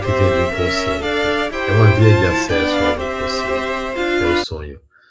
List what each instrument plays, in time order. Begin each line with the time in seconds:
0.00 cello C4, viola G4, violin C5
0.06 violin E5
0.50 cello C#4, viola A#4, violin E5
0.99 cello D4, viola A4, violin D5 F5
1.50 cello E4, viola G4, violin C5 G5
1.97 viola F4, cello F4, violin A5
2.24 viola E4
2.48 cello B3, viola D4, violin D5 G5
2.71 violin F5
2.95 cello C4, viola G4, violin C5 E5
3.95 cello D4, viola F4, violin F5
4.23 violin B4